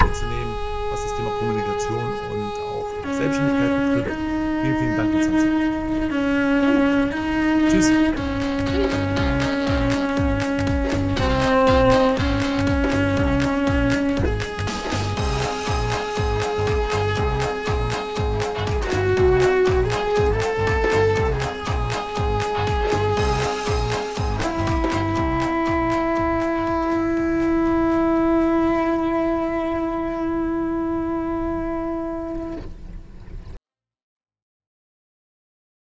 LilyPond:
\new Staff \with { instrumentName = "cello" } { \time 4/4 \tempo 4 = 59 gis'2. cis'4 | dis'2 cis'4 dis'4 | cis'2. c'4 | cis'2 gis'2~ |
gis'2~ gis'8 fis'4 gis'8 | a'4 gis'2. | e'1~ | e'1 | }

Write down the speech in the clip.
mitzunehmen, was das Thema Kommunikation und auch Selbstständigkeit betrifft. Vielen, vielen Dank, Konstanze. Gerne. Tschüss. Tschüss.